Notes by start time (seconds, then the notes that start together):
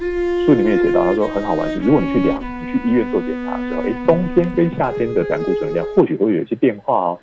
0.00 F4
1.20 D#4
1.81 C#4
2.40 B3
4.84 G#4